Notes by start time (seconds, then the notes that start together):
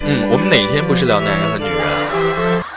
0.00 G3 D4 B4 D5
0.51 G4
0.78 F3
1.05 E3 E5
1.18 C#5
1.58 D3 A4 D5 F5
1.84 B4
2.07 G4 C5 E5
2.14 E3
2.36 F3 A4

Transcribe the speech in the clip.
嗯，我们哪一天不是聊男人和女人？